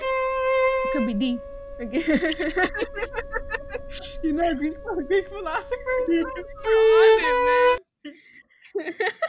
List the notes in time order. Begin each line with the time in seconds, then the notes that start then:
0.00 C5
1.10 C#5
6.64 A4
7.22 B4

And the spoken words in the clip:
It could be D. Okay. you know, Greek, Greek philosophers you're on it, man.